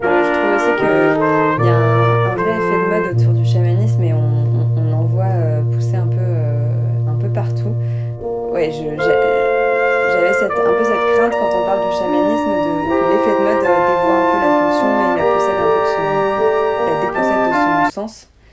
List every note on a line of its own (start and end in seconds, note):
0.00 0.78 A#3
0.00 0.79 D4
0.00 0.75 F4
0.00 1.18 A#4
0.75 1.56 D#3
0.75 1.57 D#4
0.75 1.14 G4
1.14 1.53 A4
1.14 1.58 C5
1.56 2.33 A#2
1.56 12.87 F4
1.56 2.34 A#4
1.56 2.36 D5
2.33 3.11 F3
2.33 3.12 A4
2.33 3.14 C5
3.11 8.17 A#2
3.11 8.96 A#4
3.11 8.97 D5
8.21 8.98 A#3
8.96 10.53 A3
8.96 10.52 C5
8.96 10.49 F5
10.49 12.05 A#3
10.49 11.30 A#4
10.49 11.27 D5
11.30 12.85 D5
11.30 13.63 A#5
12.05 12.83 D4
12.84 13.62 E4
12.84 13.66 G4
12.84 14.41 C5
13.63 14.02 F4
13.63 15.19 F4
13.63 15.17 A5
14.02 14.40 E4
14.40 14.79 D4
14.40 17.14 D5
14.79 15.18 C4
15.17 15.58 A#3
15.17 17.51 G4
15.17 17.12 A#5
15.59 15.97 A3
15.97 16.36 G3
16.37 16.76 A3
16.76 17.15 A#3
17.13 17.52 C4
17.13 17.53 D#5
17.13 17.90 A5
17.51 17.90 D4
17.51 17.90 F4
17.51 17.90 F5